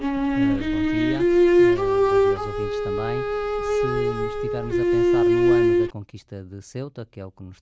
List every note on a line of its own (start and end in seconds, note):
0.00 0.59 C#4
0.60 1.19 D#4
1.19 1.76 F4
1.76 2.35 G4
2.36 4.70 G#4
4.70 5.87 F4